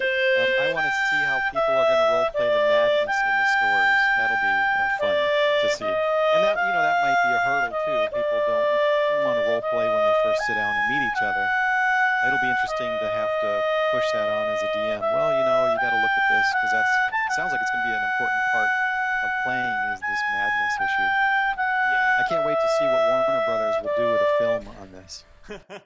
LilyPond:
\new Staff \with { instrumentName = "clarinet" } { \time 4/4 \tempo 4 = 78 c''4 g''4 e''4 d''4 | g''2~ g''8 d''4 dis''8~ | dis''8 f''4. dis''8 d''4.~ | d''8 dis''4 gis''4 fis''4.~ |
fis''8 dis''2. e''8~ | e''8 g''4 fis''8. a''16 fis''4.~ | fis''2 gis''4 g''4 | fis''4 e''2 d''4 | }